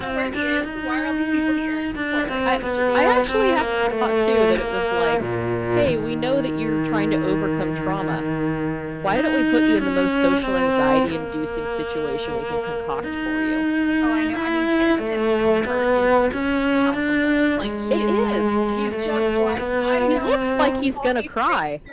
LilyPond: \new Staff \with { instrumentName = "cello" } { \time 4/4 \tempo 4 = 92 c'8 d'8 dis'2 d'8 c'8 | b4 c'8 ais8 a4 ais4 | ais,4 dis2.~ | dis2 dis'4 cis'4 |
c'4 ais2. | dis'2 e'4 a4 | b4 cis'4 d'4 gis4~ | gis4 a4 b4 c'4 | }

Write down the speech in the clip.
know where he is? Why are all these people here? Poor amnesia David. I actually had that thought too that it was like, hey, we know that you're trying to overcome trauma. Why don't we put you in the most social anxiety inducing situation we can concoct for you? Oh, I know. I mean, his discomfort is palpable. Like he It is. is. He's just like I. He looks like he's gonna cry.